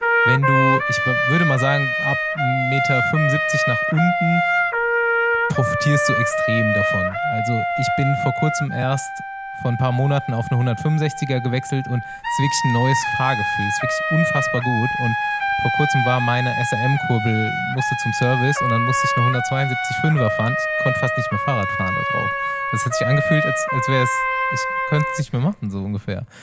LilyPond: \new Staff \with { instrumentName = "trumpet" } { \time 4/4 \tempo 4 = 76 ais'8 c''8 d''4 dis''4 f''4 | dis''4 f''4 ais'4 d''4 | dis''4 f''2 g''4~ | g''2.~ g''8 ais''8~ |
ais''8 gis''4 dis''4 gis''4 g''8~ | g''8 gis''4 fis''4 gis''4 cis''8~ | cis''8 fis''4 dis''4. cis''4~ | cis''4 dis''4 c''2 | }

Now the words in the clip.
wenn du, ich würde mal sagen, ab Meter 75 nach unten profitierst du extrem davon. Also ich bin vor kurzem erst vor ein paar Monaten auf eine 165er gewechselt und es ist wirklich ein neues Fahrgefühl. Es ist wirklich unfassbar gut. Und vor kurzem war meine SRM-Kurbel, musste zum Service und dann musste ich eine 172,5er fahren. Ich konnte fast nicht mehr Fahrrad fahren da drauf. Das hat sich angefühlt, als, als wäre es, ich könnte es nicht mehr machen, so ungefähr.